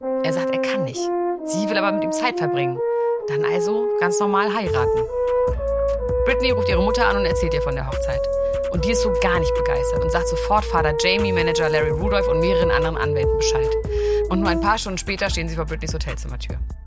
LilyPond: \new Staff \with { instrumentName = "horn" } { \time 4/4 \tempo 4 = 130 c'2 f'4 dis'4~ | dis'4 f'4 ais'4 gis'4~ | gis'2 a'4 b'4 | cis''4 b'2.~ |
b'4 cis''2 b'4~ | b'2. ais'4~ | ais'2 b'2 | a'2 gis'4 e'4 | }